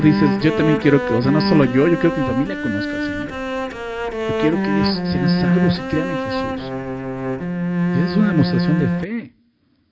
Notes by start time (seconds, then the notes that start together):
0.00 G3
0.40 A3
0.81 B3
1.22 G3
1.64 C4
2.46 D4
3.29 C4
3.71 A#3
4.12 A3
4.52 G3
4.94 F3
5.76 C4
6.58 C3
7.39 F3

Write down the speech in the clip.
dices, yo también quiero que, o sea, no solo yo, yo quiero que mi familia conozca al Señor. Yo quiero que ellos sean salvos y crean en Jesús. Y esa es una demostración de fe.